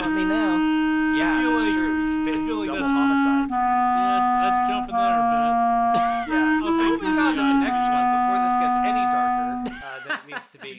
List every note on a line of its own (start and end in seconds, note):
0.00 2.77 D#4
2.77 3.47 C#4
3.48 4.87 B3
4.90 6.26 A#3
6.26 6.61 D#4
6.62 6.97 E4
7.01 7.34 D#4
7.34 7.64 C#4
7.64 9.74 B3